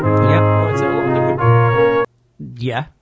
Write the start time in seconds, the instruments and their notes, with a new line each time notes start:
0.00 tuba G#2, trombone C4, horn D#4, trumpet G#4
0.70 tuba C#3, trombone C#4, horn F4
1.03 tuba C3, trombone D#4
1.38 tuba A#2, trombone F4, horn A#4, trumpet C#5
1.74 tuba A#3, trombone C#4